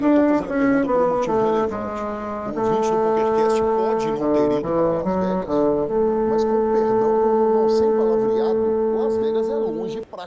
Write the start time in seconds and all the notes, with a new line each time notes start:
0.00 D4
0.48 C#4
0.86 B3
1.26 A3
1.69 G#3
2.55 A3
4.18 D3
4.62 E3
5.03 F#3
5.46 D3
5.87 A3